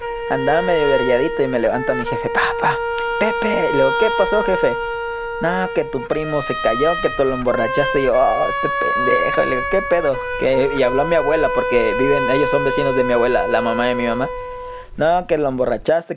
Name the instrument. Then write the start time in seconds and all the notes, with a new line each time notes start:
oboe
0.00 A#4
1.71 A4
2.04 A#4
6.10 D#5
7.46 C5
8.11 C#5
10.12 B4
10.50 A#4
10.80 B4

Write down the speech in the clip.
Andaba medio verguiadito y me levanta mi jefe, papá, Pepe. Le digo, ¿qué pasó, jefe? No, que tu primo se cayó, que tú lo emborrachaste. Y yo, oh, este pendejo. Le digo, ¿qué pedo? Que, y habló mi abuela, porque viven, ellos son vecinos de mi abuela, la mamá de mi mamá. No, que lo emborrachaste,